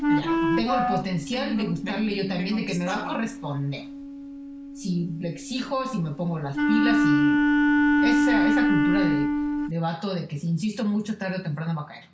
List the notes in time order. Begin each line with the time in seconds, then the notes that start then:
0.00 D4
0.23 E4
0.64 B3
1.02 C#4
6.54 D4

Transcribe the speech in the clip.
tengo el potencial de gustarle de- yo también, de de, que me va a corresponder. Si le exijo, si me pongo las pilas y esa, esa cultura de, de vato de que si insisto mucho, tarde o temprano va a caer.